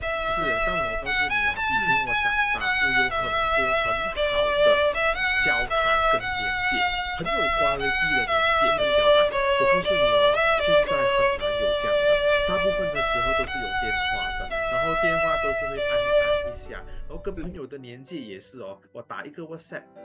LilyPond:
\new Staff \with { instrumentName = "violin" } { \time 4/4 \tempo 4 = 116 e''2 fis''8 gis''8 a''4 | gis''4 fis''4 e''2 | d''4. e''8 fis''4 e''4 | fis''2 e''4 fis''4 |
e''4 d''4 cis''4 d''4 | e''8 d''8 cis''4 d''2~ | d''4 e''4 fis''2 | e''2~ e''8 d''4. | }